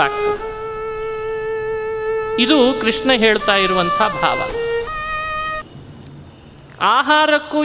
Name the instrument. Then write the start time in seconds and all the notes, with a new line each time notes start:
viola
0.00 G#4
0.39 A4
3.40 D5
4.12 C5
4.52 A#4
4.86 D#5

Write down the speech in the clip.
ಆಗ್ತದೆ. ಇದು ಕೃಷ್ಣ ಹೇಳ್ತಾ ಇರುವಂಥ ಭಾವ. ಆಹಾರಕ್ಕೂ